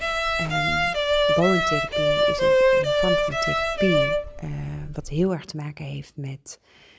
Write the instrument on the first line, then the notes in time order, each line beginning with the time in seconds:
violin
0.00 E5
0.50 F5
0.94 D5
1.41 E5
1.92 D5
2.38 C5
2.83 D5
3.31 E5
3.77 D5